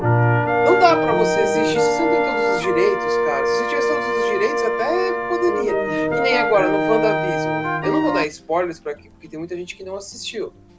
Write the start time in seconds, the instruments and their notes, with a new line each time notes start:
0.00 tuba A#2, trombone D4, horn F4, trumpet A#4
0.44 tuba A#3, horn A#4, trumpet F5
0.85 tuba D#3, trombone D#4, trumpet G5
1.09 tuba F3
1.34 tuba G3
1.51 tuba D#3
1.73 tuba A#3, trombone D4, trumpet F5
2.62 trombone F4, trumpet D5
5.46 tuba G#3
5.65 tuba G3, trombone D#4, trumpet D#5
5.87 tuba D#3
6.10 tuba A#3, trumpet F5
6.28 trombone D4
6.53 tuba D#3, trombone D#4, trumpet G5
7.63 trombone F4
7.82 tuba D#4, trombone G4, trumpet A#5
8.04 tuba D4, trombone F4